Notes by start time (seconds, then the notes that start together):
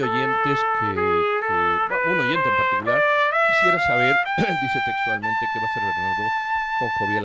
0.01 A4
0.96 G#4
1.41 A4
1.90 B4
2.34 C5
2.85 D5
3.32 E5
3.77 F5
4.25 G5
5.22 A5